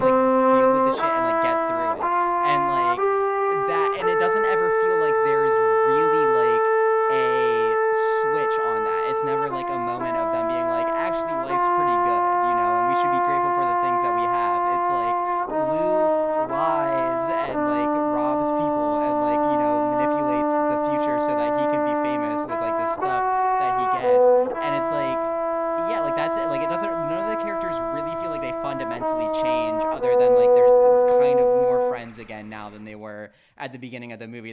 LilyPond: \new Staff \with { instrumentName = "trombone" } { \time 4/4 \tempo 4 = 60 c'4 e'4 f'4 g'4 | a'1~ | a'4. f'8 e'4. f'8~ | f'2.~ f'8 dis'8~ |
dis'8 e'4 d'2~ d'8~ | d'2~ d'8 e'8 fis'4 | b8 e'2.~ e'8~ | e'4 dis'4 b2 | }